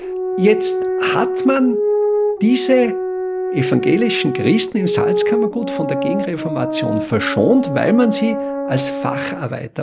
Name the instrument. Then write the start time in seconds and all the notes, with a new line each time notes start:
horn
0.00 F#4
1.59 G#4
2.36 F#4
4.74 G#4
5.50 C#4
6.30 D#4
7.08 C#4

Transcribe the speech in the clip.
Jetzt hat man diese evangelischen Christen im Salzkammergut von der Gegenreformation verschont, weil man sie als Facharbeiter